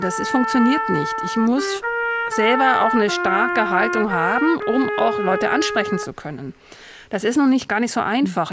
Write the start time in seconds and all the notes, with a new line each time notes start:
0.00 A4
1.56 G4
1.82 A#4
2.30 A4
3.07 F4
4.09 A#4
4.60 G#4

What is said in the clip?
Das ist, funktioniert nicht. Ich muss selber auch eine starke Haltung haben, um auch Leute ansprechen zu können. Das ist noch nicht gar nicht so einfach.